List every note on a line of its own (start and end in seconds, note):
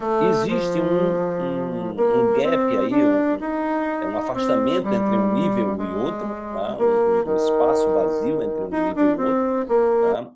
0.00 0.46 A3
0.48 1.93 F3
1.96 2.43 A#3
2.43 2.89 C4
2.89 3.38 D4
3.40 4.34 D#4
4.34 4.82 C4
4.83 5.77 G3
5.77 6.74 G#3
6.78 7.24 A#3
7.24 8.69 D#3
8.70 8.94 D#4
8.95 9.17 D4
9.17 9.65 C4
9.68 10.15 A#3